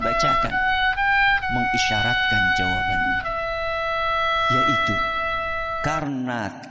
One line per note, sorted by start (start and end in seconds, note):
0.00 0.46 E5
0.50 0.96 F#5
0.96 1.41 G5
1.41 3.23 F#5
3.23 6.00 E5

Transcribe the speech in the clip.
bacakan mengisyaratkan jawabannya, yaitu karena